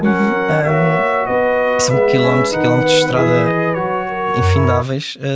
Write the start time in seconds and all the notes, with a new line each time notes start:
0.00 F#3 C#4 A#4 F#5
0.64 A#3 F#4 C#5 E5
1.26 B3 B4 D#5
1.89 G#3 B3 E5
2.20 C#4
2.51 D#3 D#4 F#5
2.82 B3
3.15 E3 G#4 E5
3.46 D#5
3.74 F#3 F#4 C#5
4.08 A#4
4.38 F#2
4.53 E4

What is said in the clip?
Uhum. Um, são quilómetros e quilómetros de estrada infindáveis